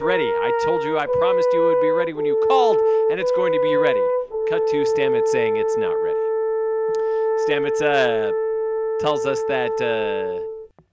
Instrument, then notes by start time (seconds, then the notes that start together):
horn
0.00 A#4
1.05 B4
2.15 A4
3.19 B4
4.30 A4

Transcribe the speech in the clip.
ready. I told you, I promised you it would be ready when you called, and it's going to be ready." Cut to Stamets saying it's not ready. Stamets uh, tells us that uh,